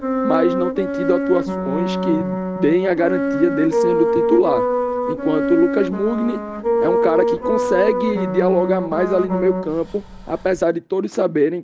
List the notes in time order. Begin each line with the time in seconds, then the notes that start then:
0.00 C4
0.74 C#4
1.45 F#3
2.96 C#4
3.70 A#3
4.41 B3
5.16 C#4
5.90 G#3
6.62 A#3
7.41 B3
8.13 F#3
8.90 G#3
9.28 F#3